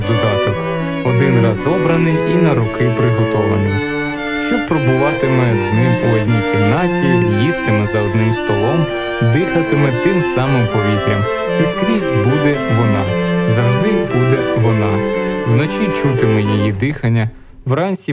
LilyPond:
<<
  \new Staff \with { instrumentName = "violin" } { \time 4/4 \tempo 4 = 115 d''4 cis''2 b'4~ | b'4 cis''2 fis''4 | f''4 g''4 a''2 | f''4 a''4 g''4 a''4~ |
a''4 g''2 a''4 | g''8 f''8 e''4 d''4 c''8 d''8 | e''4 d''2 e''8 d''8 | c''2 b'4 a'8 b'16 c''16 | }
  \new Staff \with { instrumentName = "violin" } { \time 4/4 cis''8 b'4. ais'4 fis'4 | gis'4 a'2.~ | a'4 c''4. ais'8 c''4 | ais'4 c''2. |
d''2 c''2 | d''4. c''4 b'8 g'4 | c''2 b'8 a'8 g'4 | a'2 g'2 | }
  \new Staff \with { instrumentName = "viola" } { \time 4/4 d'8 fis'8 g'8 cis'8 fis'8 e'8 d'4 | e'2. d'4~ | d'4 e'4 f'4 dis'4 | d'4 f'4. e'8 f'4~ |
f'2 e'4 f'4 | g'4. a'4 g'16 f'16 e'8 d'8 | c'4 a'4 g'8 f'8 e'4~ | e'4 d'2 e'8 c'8 | }
  \new Staff \with { instrumentName = "cello" } { \time 4/4 b4 e4 fis4 b,4 | e4 a4 a,4 d4 | d'4 c'8 ais8 a8 g8 f8 g16 a16 | ais4 f4 c'4 f'8 e'8 |
d'8 c'8 ais4 c'8 a8 d'8 c'8 | b8 gis8 c'8 a8 f8 g8 c'8 b8 | a8 g8 f4 g4 c'8 b8 | a8 g8 fis8 d8 g8 a8 c'8 a8 | }
>>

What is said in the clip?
додаток, один раз обраний і на роки приготований що пробуватиме з ним у одній кімнаті, їстиме за одним столом, дихатиме тим самим повітрям, і скрізь буде вона, завжди буде вона. Вночі чутиме її дихання, вранці